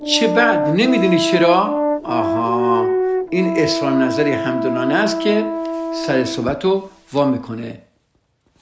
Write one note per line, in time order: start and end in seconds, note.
0.00 0.78 D4
0.78 1.60 E4
1.61 2.02 D4
2.03 2.44 E4
2.44 3.26 F#4
3.26 6.55 E4